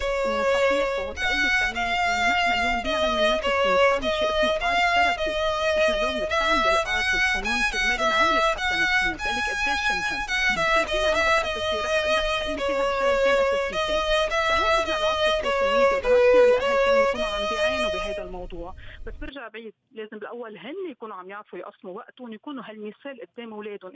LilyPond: \new Staff \with { instrumentName = "violin" } { \time 4/4 \tempo 4 = 105 cis''2 fis''4 f''4~ | f''4 dis''4 cis''4 dis''4 | f''4 dis''2 e''4 | fis''4 gis''8 fis''8 e''4 fis''4 |
gis''2 fis''8 e''8 dis''8 e''8 | dis''2 cis''2 | dis''4 e''4 dis''4 cis''4 | b'4 cis''4 dis''2 | }